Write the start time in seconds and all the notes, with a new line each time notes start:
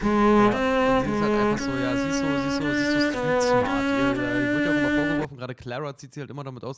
0.01 G#3
0.52 C4
1.05 G#3
1.58 C#4
2.61 D4
3.13 B3
3.66 C#4
4.15 D4